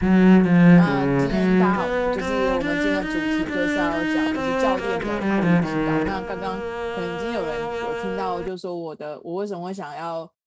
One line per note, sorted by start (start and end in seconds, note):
0.01 0.44 F#3
0.44 0.86 F3
0.86 1.29 C#3
1.31 1.75 F#3
1.75 2.18 B3
2.20 2.61 C4
2.61 3.02 D4
3.02 3.45 D#4
3.49 3.92 D4
3.92 4.35 D#4
4.35 4.78 C4
4.78 5.00 A#3
5.02 5.21 G#3
5.21 5.42 G3
5.42 5.63 F3
5.63 6.06 D#3
6.08 8.47 A#3